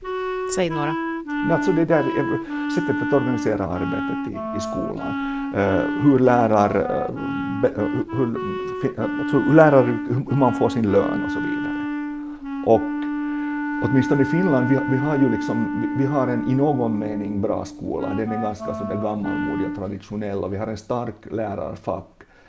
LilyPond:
\new Staff \with { instrumentName = "clarinet" } { \time 4/4 \tempo 4 = 97 fis'4 e'4 d'4 e'4 | d'2 cis'4 a4 | cis'4 d'4 cis'8 a8 b8 cis'8~ | cis'8 d'8 e'8 fis'4 d'4.~ |
d'8 cis'4 d'2~ d'8 | cis'8 d'2.~ d'8~ | d'1~ | d'4 cis'8 b8 a4 d'4 | }